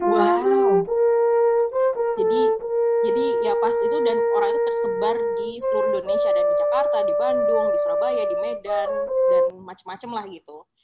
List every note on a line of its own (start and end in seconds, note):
0.00 0.41 F4
0.41 0.84 G4
0.87 1.71 A#4
1.71 1.93 C5
1.95 2.16 A#4
2.16 2.60 A4
2.60 5.60 A#4
5.60 6.03 C5
6.05 8.64 D5
8.65 8.85 D#5
8.85 9.06 C#5
9.07 9.50 C5